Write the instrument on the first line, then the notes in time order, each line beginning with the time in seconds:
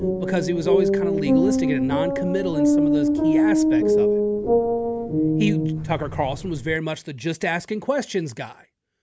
tuba
0.00 F#3
0.64 G3
1.25 C4
1.90 C#4
2.52 D4
3.17 D#4
3.79 G#3
4.46 A#3
5.09 D#3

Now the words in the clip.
because he was always kind of legalistic and non-committal in some of those key aspects of it. He Tucker Carlson was very much the just asking questions guy,